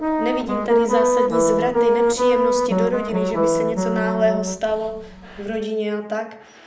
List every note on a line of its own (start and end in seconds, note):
0.00 0.43 D#4
0.48 0.67 G#3
0.67 0.88 A#3
0.88 1.29 B3
1.29 1.72 E3
1.73 2.15 A#3
2.16 2.69 B3
2.69 2.90 F#3
2.91 3.12 G#3
3.12 3.32 F#3
3.32 3.75 E3
3.75 4.60 F#3